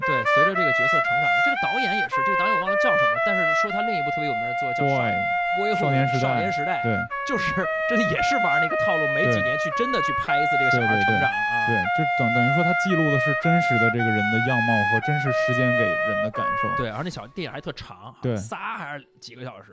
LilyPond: \new Staff \with { instrumentName = "trumpet" } { \time 4/4 \tempo 4 = 114 c''8 d''8 e''4 f''4 g''4 | c''4 d''4 e''4 f''4~ | f''1~ | f''4. cis''4 dis''4 f''8~ |
f''8 dis''2 cis''4 f''8~ | f''8 g''4 gis''4 f''4.~ | f''8 dis''4 f''4 fis''4 gis''8~ | gis''8 fis''8 dis''2 cis''4 | }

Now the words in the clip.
对，随着这个角色成长了，这个导演也是，这个导演我忘了叫什么了，但是说他另一部特别有名的作叫《少年时代少年时代，对就是这也是玩那个套路，每几年去真的去拍一次这个小孩对对对成长啊。对，就等等于说他记录的是真实的这个人的样貌和真实时间给人的感受。对，而那小电影还特长，对仨还是几个小时。